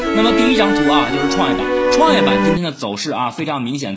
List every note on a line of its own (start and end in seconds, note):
0.00 0.54 C#4
0.00 0.53 E4
0.00 1.06 A4
0.00 0.51 E5
0.54 1.05 D4
0.54 1.59 F#5
1.07 1.58 A#3
1.07 1.58 C#4
1.07 2.07 F#4
1.58 2.07 B3
1.58 2.57 D4
1.58 2.57 B4
2.07 2.57 G3
2.07 2.57 B4